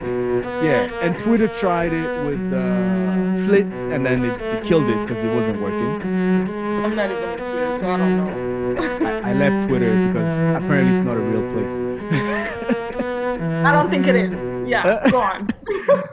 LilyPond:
\new Staff \with { instrumentName = "cello" } { \time 4/4 \tempo 4 = 130 b,4 b4 ais8 gis8 ais4 | b4 fis2. | b,4 b8 a8 gis4 a4 | gis4 fis4 gis4 ais4 |
b4 fis4 b,4 b8 a8 | g4 fis4 e4 fis4 | b,2 gis4 ais4 | b4 e4 fis4 b,4 | }